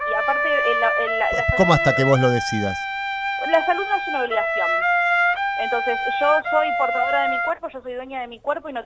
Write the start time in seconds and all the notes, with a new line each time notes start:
0.00 D5
1.06 E5
2.13 G5
4.30 E5
4.81 F5
5.36 G5
6.44 F5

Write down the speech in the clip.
Y aparte, el, ¿cómo hasta que vos lo decidas? la salud no es una obligación. Entonces, yo soy portadora de mi cuerpo, yo soy dueña de mi cuerpo y no